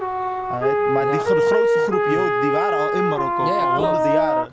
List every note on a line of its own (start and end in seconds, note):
0.00 0.61 F#4
0.61 1.25 G#4
1.25 1.89 A#4
1.91 3.17 G#4
3.17 3.80 F4
3.82 4.46 D#4